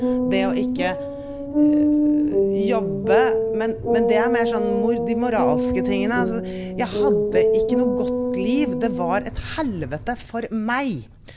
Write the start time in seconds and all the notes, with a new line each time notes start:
0.00 B3
0.76 C#4
1.52 D4
2.31 G3
3.03 A3
3.85 A#3
5.36 B3
6.14 F#3
6.92 G#3
7.31 A3
7.68 B3